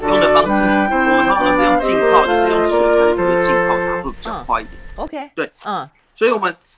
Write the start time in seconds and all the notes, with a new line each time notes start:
0.00 D3 F#4 A4 D5
0.44 G3 D4 B4 G5
0.87 C4 E4 C5
1.34 B3 D4 D5
1.57 F5
1.78 C4 G4 C5 D#5
2.00 A#3
2.24 A3 F4 F5
2.48 D#5
2.70 A#3 A#4 D5
3.16 F3 A4 C5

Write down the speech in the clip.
用的方式，我们通常都是用浸泡，就是用水下去直接浸泡它，会比较快一点。嗯、OK，对，嗯，所以我们